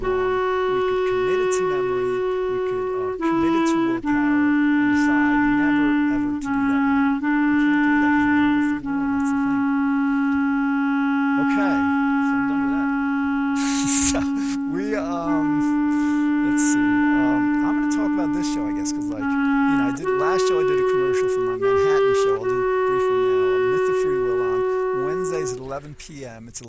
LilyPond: \new Staff \with { instrumentName = "clarinet" } { \time 4/4 \tempo 4 = 75 fis'1 | e'4 d'2. | cis'4 d'2 cis'4~ | cis'1~ |
cis'2. d'4~ | d'1 | cis'4 fis'2 g'4 | fis'1 | }